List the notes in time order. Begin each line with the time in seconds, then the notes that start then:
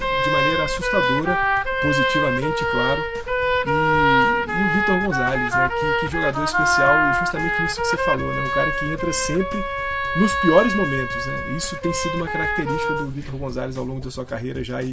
0.00 C5
0.81 B4
1.24 G4
1.65 C5
2.41 A#4
3.26 B4
3.66 A#4
4.47 G#4
5.10 F#4
5.33 G#4
5.50 F4
5.68 A#4
6.12 G#4
6.33 D#4
6.51 F4
7.34 G#4
7.76 A#4
7.97 C5
8.17 C#5
8.97 C5
9.38 C#5
11.82 C5
12.25 G#4
12.65 A#4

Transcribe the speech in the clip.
de maneira assustadora, positivamente, claro. E, e o Vitor Gonzalez, né? Que, que jogador especial, justamente nisso que você falou, né? Um cara que entra sempre nos piores momentos. Né? Isso tem sido uma característica do Vitor Gonzalez ao longo da sua carreira, já aí